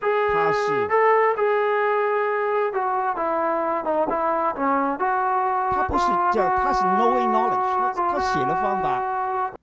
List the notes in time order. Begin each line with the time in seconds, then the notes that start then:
0.02 G#4
0.89 A4
1.36 G#4
2.73 F#4
3.16 E4
3.84 D#4
4.09 E4
4.55 C#4
4.99 F#4
5.92 F4
6.36 F#4
7.95 F4
8.16 F#4